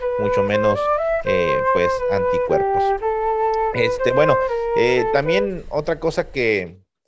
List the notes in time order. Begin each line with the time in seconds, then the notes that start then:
0.00 B4
0.52 C5
0.74 D5
0.97 E5
1.24 C5
1.98 B4
2.48 G4
3.00 A4
3.73 B4
3.98 C5
4.48 A#4
4.95 A4
5.24 B4